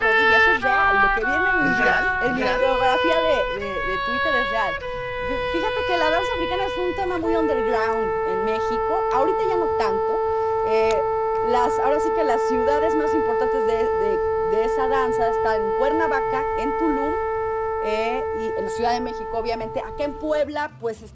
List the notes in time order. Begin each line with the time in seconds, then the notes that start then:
0.00 A4
0.60 G4
1.21 F#4
2.40 B4
3.60 C#5
4.81 B4
7.23 A4